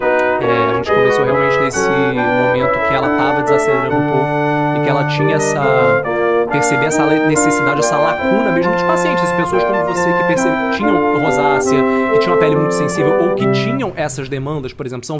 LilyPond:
<<
  \new Staff \with { instrumentName = "trumpet" } { \time 4/4 \tempo 4 = 139 b'4 cis''4 dis''4 e''4 | fis''4 g''4 e''4 fis''4 | e''4 fis''2. | d''8 dis''8 f''4 d''4 f''4 |
g''4 f''4 g''2 | a''2 g''8 a''16 ais''16 a''4 | g''4 f''2 e''4~ | e''4 d''2 e''4 | }
  \new Staff \with { instrumentName = "horn" } { \time 4/4 fis'2 b'2 | a'4 b'4. a'4.~ | a'1 | ais'4 c''4 f'4 ais'4~ |
ais'2 d''4 c''4~ | c''2 d''4 c''4~ | c''8 ais'8 a'4 g'2 | a'2 g'2 | }
  \new Staff \with { instrumentName = "trombone" } { \time 4/4 dis'4 cis'4 gis'8 fis'8 gis'4 | cis'4 d'4 e'4. d'8~ | d'8 cis'8 d'2.~ | d'4 c'4 ais4 d'4 |
dis'4 f'2 e'4 | f'1 | e'4 f'4 d'4 c'4~ | c'2 b4 g4 | }
  \new Staff \with { instrumentName = "tuba" } { \time 4/4 b4 ais4 gis4 cis4 | fis4 b4 cis'4 d'4 | a4 d2. | g4 a4 ais2 |
dis'4 d'4 ais4 c'4 | f2 ais4 f4 | c'4 d'4 b4 c'4 | a4 f4 g4 c4 | }
>>